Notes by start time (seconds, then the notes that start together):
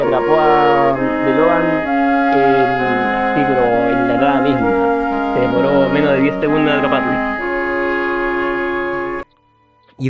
0.00 A#3 F4 A#4 C#5
0.93 C4 D#4 G#4 D#5
1.82 C#4 F5
2.77 G#3 C4 F#5
3.69 C#4 F5
4.16 C4
4.61 A#3 A#4
5.10 G#3
5.54 F#3 D#5
6.46 G#3 C4 G#4
7.36 C#3 F4 C#5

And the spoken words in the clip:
atrapó a DeLoan en, así, pero en la nada misma. Se demoró menos de 10 segundos en atraparlo. Y